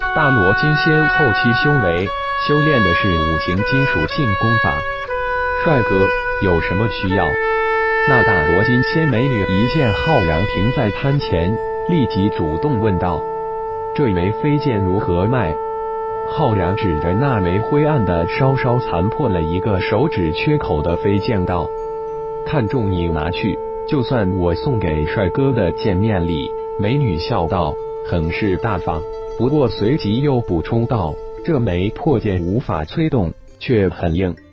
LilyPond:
\new Staff \with { instrumentName = "oboe" } { \time 4/4 \tempo 4 = 59 fis'2 cis''4. b'8 | cis''4 b'2 a'4~ | a'4 b'2 a'4~ | a'1~ |
a'1~ | a'1~ | a'1~ | a'1 | }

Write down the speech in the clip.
大罗金仙后期修为，修炼的是五行金属性功法。帅哥，有什么需要？那大罗金仙美女一见浩然停在摊前，立即主动问道：“这枚飞剑如何卖？”浩然指着那枚灰暗的、稍稍残破了一个手指缺口的飞剑道：“看中你拿去，就算我送给帅哥的见面礼。”美女笑道，很是大方。不过随即又补充道：“这枚破剑无法催动，却很硬，